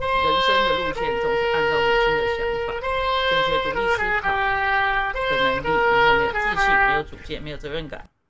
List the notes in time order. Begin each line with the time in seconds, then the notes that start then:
0.00 C5
0.95 A#4
2.82 C5
3.75 A#4
3.98 G#4
4.22 G4
5.14 C5
5.64 A#4
6.33 G#4
6.55 G4